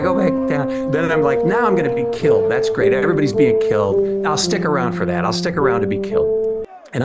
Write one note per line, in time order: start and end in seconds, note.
0.00 1.08 C4
1.09 2.20 A#3
2.20 2.76 A3
2.79 3.33 G3
3.33 3.88 A3
3.89 4.42 G3
4.42 5.54 F3
5.59 6.10 G3
6.10 6.65 A3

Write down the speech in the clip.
go back down. Then I'm like, now I'm going to be killed. That's great. Everybody's being killed. I'll stick around for that. I'll stick around to be killed. And